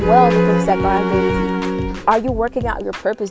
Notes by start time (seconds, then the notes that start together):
0.00 F3 C#4 G#4 B4
0.64 F#3 F#4 A#4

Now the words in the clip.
well the purpose that God gave you? Are you working out your purpose?